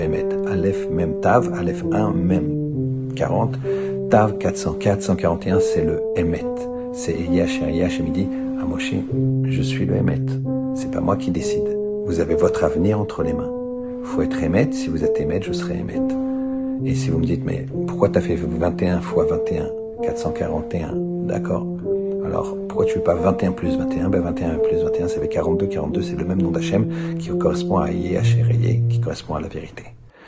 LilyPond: \new Staff \with { instrumentName = "tuba" } { \time 4/4 \tempo 4 = 66 g4. f8 e8 d8 c4 | g2 a4 b4 | c'2 c4. c'8~ | c'8 gis4 a4 b4 c'8~ |
c'8 a8 f8 c'4 c4 f8~ | f4 a4 ais4 f4 | g4 a8 ais8 c'4 a4 | g8 f8 e4 f4 ais,4 | }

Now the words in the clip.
Emet. Aleph, même Tav. Aleph 1, même 40. Tav, 400. 441, c'est le Emet. C'est Eyash et Eyash, et dit, à Moshe, je suis le Emet. C'est pas moi qui décide. Vous avez votre avenir entre les mains. Faut être Emet. Si vous êtes Emet, je serai Emet. Et si vous me dites, mais pourquoi tu as fait 21 fois 21 441 D'accord. Alors, pourquoi tu ne fais pas 21 plus 21 ben 21 plus 21, ça fait 42. 42, c'est le même nom d'Hachem qui correspond à Yé, Hachéréyé, qui correspond à la vérité.